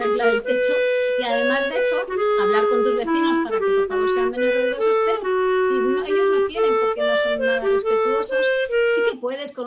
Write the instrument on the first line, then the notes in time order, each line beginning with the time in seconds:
clarinet
0.00 G#4
0.20 A#4
0.44 B4
1.29 C#5
1.73 B4
2.08 F#4
2.16 G#4
3.03 E4
3.49 A4
3.60 G4
3.87 F#4
4.34 B4
4.77 A4
5.21 F#4
6.06 G4
6.54 A4
6.96 D5
7.39 C5
7.61 G4
7.82 A4
8.28 C5
8.69 A#4